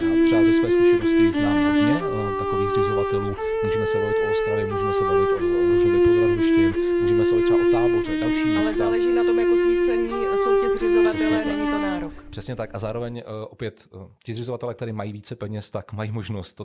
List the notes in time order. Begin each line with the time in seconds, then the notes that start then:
0.00 E4
0.66 F4
1.02 E4
1.33 D4
1.99 G4
3.37 A4
4.70 G4
5.39 F4
6.38 E4
6.74 F4
8.05 D#4
8.73 F4
10.10 G4
10.80 F4
11.12 D#4
11.41 D4